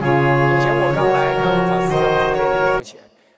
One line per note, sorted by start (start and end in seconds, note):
0.00 0.94 C#3
0.00 0.94 F4
0.00 0.94 G#4
0.00 1.90 C#5
0.94 1.40 F#3
0.94 2.80 F#4
0.94 1.89 A#4
1.42 1.89 F3
1.89 2.80 D#3
1.89 2.37 C5
1.89 2.33 D#5
2.33 2.80 A#4
2.33 2.80 C#5